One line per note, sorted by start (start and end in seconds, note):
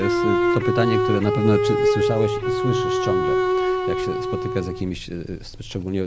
0.00 0.60 F4
0.61 1.21 F#4
1.23 2.41 G#4
2.41 4.81 F#4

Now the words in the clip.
jest to pytanie, które na pewno słyszałeś i słyszysz ciągle, jak się spotyka z jakimiś szczególnie